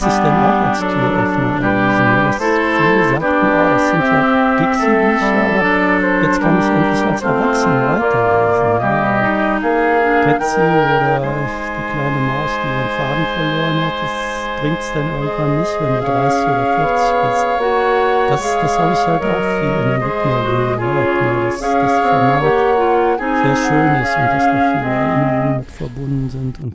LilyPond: <<
  \new Staff \with { instrumentName = "flute" } { \time 4/4 \tempo 4 = 75 g'4 a'4 b'4 c''4 | d''4 e''2 d''8 c''8 | ais'4 c''4 d''4 dis''4 | f''4 g''4 gis''2~ |
gis''2. dis''4 | f''2 fis''4 f''4 | dis''2 cis''4 f''4 | fis''4 gis''8 fis''8 f''4 dis''4 | }
  \new Staff \with { instrumentName = "oboe" } { \time 4/4 d'2 g'4 a'4 | g'2 a'2 | g'4 f'2 g'4 | gis'4 ais'4 c''2~ |
c''1 | cis''1~ | cis''4 c''4 gis'4 cis''4~ | cis''4 gis'2. | }
  \new Staff \with { instrumentName = "clarinet" } { \time 4/4 b4 d'2 e'4 | d'4 c'2 d'4~ | d'4 c'4 ais4. dis'8~ | dis'8 d'8 dis'2.~ |
dis'2. gis'4~ | gis'2 fis'4 gis'4 | ais'4 gis'8 fis'8 f'4 gis'4 | g'8 f'8 dis'4 cis'4 c'4 | }
  \new Staff \with { instrumentName = "bassoon" } { \time 4/4 g4 fis4 g4 a4 | b4 c'4 a8 g8 fis4 | g4 a4 ais4 g4 | ais4 dis4 gis2~ |
gis1 | cis'4 b4 ais4 gis4 | fis4 gis4 cis4 cis'8 c'8 | ais4 c'4 cis'4 gis4 | }
>>